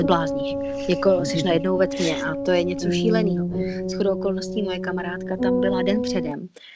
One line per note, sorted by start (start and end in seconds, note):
0.00 2.81 C#4
2.81 3.51 F3
3.52 5.38 F#3
5.38 6.32 B3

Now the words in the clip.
zblázníš. Jako jsi najednou ve tmě a to je něco šíleného. S okolností moje kamarádka tam byla den předem